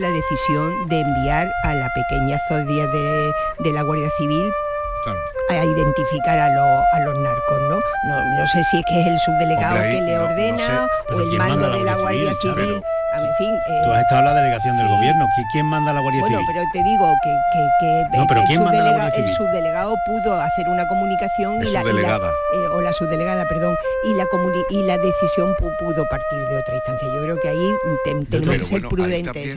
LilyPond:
\new Staff \with { instrumentName = "flute" } { \time 4/4 \tempo 4 = 68 c''4 f''2 dis''4 | d''2 c''4 f''4 | d''4 g''4 f''4 e''4 | dis''8 d''2 e''4 f''8~ |
f''8 g''4 a''4. g''8 f''8~ | f''8 g''8 f''8 e''4 f''4.~ | f''8 c''8 d''4 dis''4 c''4 | d''4 dis''2 c''4 | }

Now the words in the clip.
la decisión de enviar a la pequeña zodia de, la Guardia Civil a identificar a, los narcos, ¿no? ¿no? sé si es que es el subdelegado que le ordena o el mando de la Guardia Civil en fin... Eh, Tú has estado en la delegación del gobierno. ¿Quién manda la Guardia Civil? Bueno, pero te digo que, el, subdelegado pudo hacer una comunicación y la, eh, o la subdelegada, perdón, y la y la decisión pudo partir de otra instancia. Yo creo que ahí tenemos que ser prudentes,